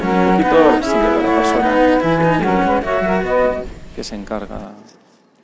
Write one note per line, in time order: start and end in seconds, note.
0.00 0.42 F#3
0.00 0.40 C#4
0.00 0.41 A#4
0.00 0.81 F#5
0.41 0.79 B3
0.41 0.81 D#4
0.41 0.59 B4
0.59 0.79 A4
0.79 0.99 C#4
0.79 1.61 E4
0.79 1.22 G#4
0.79 1.20 E5
1.02 1.21 B3
1.20 1.59 A3
1.20 1.59 C#5
1.20 2.01 F#5
1.59 2.00 B3
1.59 1.99 D#4
1.59 2.40 B4
1.99 2.41 E3
1.99 2.20 E4
1.99 2.42 G#5
2.23 2.43 D#4
2.41 2.61 F#3
2.41 2.82 C#4
2.41 2.64 A#4
2.41 2.82 F#5
2.64 2.82 G#3
2.64 2.83 B4
2.82 3.01 A#3
2.82 3.62 F#4
2.82 3.03 C#5
2.82 3.23 E5
3.01 3.21 F#3
3.01 3.24 A#4
3.22 3.62 B3
3.22 3.64 B4
3.22 3.65 D#5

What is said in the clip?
un poquito a ver si llega la persona que, que, se encarga